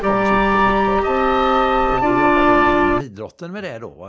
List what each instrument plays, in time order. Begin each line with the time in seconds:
0.00 bassoon G3, clarinet G4, oboe D5, flute A#5
1.02 bassoon C4, oboe D#5, flute A5
2.01 bassoon D4, clarinet F4, oboe D5